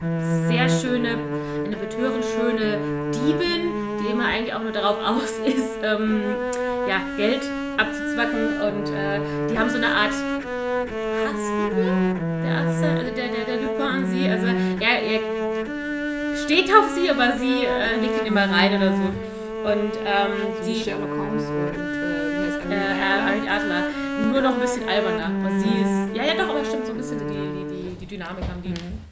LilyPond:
\new Staff \with { instrumentName = "cello" } { \time 4/4 \tempo 4 = 69 e4 d4 a4 d4 | gis4 a2 b4 | cis'4 d'4 d4 d'8 cis'8 | b8 a8 gis8 fis8 e4 a4 |
fis4 a4 d'4 cis'4 | b8 a8 g4 a2 | d4 d'4 cis'4 d'8 cis'8 | b8 a8 g4 a4 d4 | }